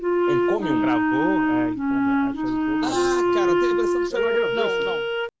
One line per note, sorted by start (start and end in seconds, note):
0.00 0.58 F4
0.58 1.74 D#4
1.74 2.33 C#4
2.33 2.92 D#4
2.92 4.10 F4
4.11 5.29 A#4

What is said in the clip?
Encomium. Gravou, é, Encomium. A Sheryl Crow gravou. Ah, cara, tem a versão do Sheryl Crow. Não, não.